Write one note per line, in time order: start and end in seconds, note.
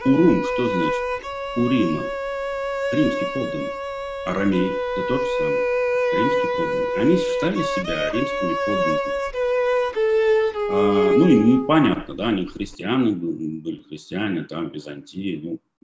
0.00 1.20 B4
1.23 4.51 C#5
4.51 7.51 B4
7.54 7.84 C#5
7.84 8.12 D#5
8.12 9.32 C#5
9.33 9.93 B4
9.94 10.53 A4
10.53 11.73 G#4